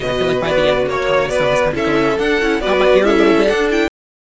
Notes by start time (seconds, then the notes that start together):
0.00 B2 F#4 B4 D#5
0.44 B3 D5
0.86 A#3 C#5
1.28 B3 B4 D5
1.72 C#4 E4 A4 E5
2.18 D4 F#5
2.41 C#4 E4
2.60 B3 F#4 B4 D5
3.03 C#4 E4 A4 E5
3.46 D4 F#5
3.70 E4 G5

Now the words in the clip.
And I feel like by the end, the autonomy stuff was kind of going out out my ear a little bit.